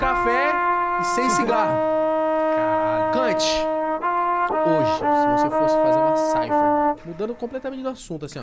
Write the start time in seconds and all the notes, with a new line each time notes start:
0.00 F4
1.48 D#4
4.01 F4
4.52 D#4
5.02 D4
5.50 D#4
6.47 D4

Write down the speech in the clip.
café e seis cigarros. Caralho. Kant, hoje, se você fosse fazer uma cipher, mudando completamente do assunto, assim, ó.